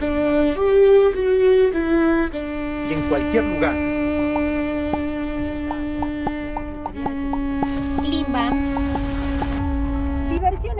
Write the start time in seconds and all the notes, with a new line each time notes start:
0.00 D4
0.55 G4
1.14 F#4
1.73 E4
2.32 D4
6.93 C#4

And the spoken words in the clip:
maravilloso. Y en cualquier lugar. Secretaría Seguridad. Klimbam. Diversión